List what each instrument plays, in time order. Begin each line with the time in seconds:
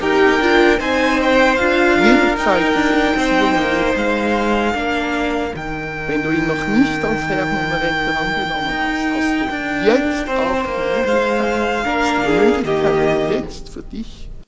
0.00 cello D#4, viola G4, violin A#4 G5
0.40 cello D4, viola F4
0.78 cello C4, viola D#4, violin C5 G#5
1.22 violin G5
1.56 cello D4, viola F4, violin F5
1.98 violin A#4
2.36 cello D#4, viola D#4, violin G5
2.73 cello D4
3.16 cello C4, violin C5
3.55 cello A#3
3.95 cello G#3, violin F5
4.72 cello A#3, viola D4, violin A#4
5.52 cello D#3, viola D#4, violin G5
8.69 cello D#4
9.50 cello D4
10.26 cello C4, violin C5
10.64 cello A#3
11.05 cello G#3, violin F5
11.84 cello A#3, viola D4, violin A#4
12.25 violin G#4
12.64 cello D#3, viola A#3, violin G4 D#5